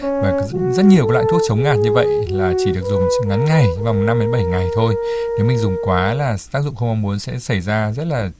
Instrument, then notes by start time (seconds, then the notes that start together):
horn
0.00 C#4
0.52 F#4
1.00 A4
1.54 G#4
2.26 F#4
2.80 B4
3.25 A#4
3.50 B4
3.77 A#4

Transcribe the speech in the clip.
Và rất nhiều các loại thuốc chống ngạt như vậy là chỉ được dùng ngắn ngày vòng 5 đến 7 ngày thôi. Nếu mình dùng quá là tác dụng không mong muốn sẽ xảy ra rất là